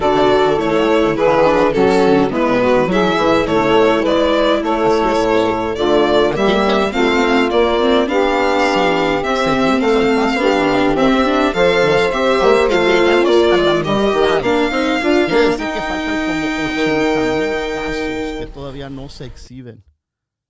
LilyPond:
<<
  \new Staff \with { instrumentName = "violin" } { \time 4/4 \tempo 4 = 104 d''4 cis''4 b'4 a'4 | b'4 e''4 cis''4 d''4 | cis''2 d''4 e''4 | f''4 d''4 f''2 |
e''4 f''2 e''4 | f''4 e''4 f''4 d''4 | dis''4 f''2 g''4~ | g''1 | }
  \new Staff \with { instrumentName = "saxophone" } { \time 4/4 a'2 gis'4 fis'4 | e'8 fis'8 gis'4 a'4 b'4 | a'2 f'4 g'4 | f'2 g'2~ |
g'4 a'4 g'2 | c''2. ais'4~ | ais'1~ | ais'1 | }
  \new Staff \with { instrumentName = "viola" } { \time 4/4 fis'4 e'4. d'8 cis'4 | b4 e'2.~ | e'2 a4 ais4 | c'4 ais8 c'8 d'2 |
c'2 d'4 c'8 d'8 | a'4 g'4 f'2 | g'4 d'8 dis'8 f'8 d'8 dis'4~ | dis'1 | }
  \new Staff \with { instrumentName = "bassoon" } { \time 4/4 d4 a4 e4 fis4 | gis4 fis8 e8 a4 gis4 | a4 a,4 d4 g4 | a4 ais4 b2 |
c'4 a4 b4 c'4 | f4 c'8 ais8 a4 ais8 gis8 | g8 dis8 ais8 c'8 d'8 ais8 dis'4~ | dis'4 dis2. | }
>>